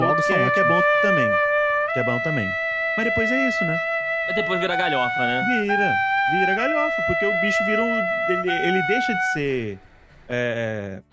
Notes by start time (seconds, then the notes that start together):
0.00 D5
1.87 E5
4.69 F#5
5.68 G5
6.58 E5
8.46 F#5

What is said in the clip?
Jogos outro que é, que é bom também. Que é bom também. Mas depois é isso, né? Mas depois vira galhofa, né? Vira. Vira galhofa, porque o bicho vira um. Ele, ele deixa de ser. é,